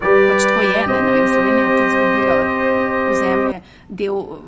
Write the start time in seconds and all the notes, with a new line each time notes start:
0.01 G3 G4 B4 D5
0.87 C4 C5 D#5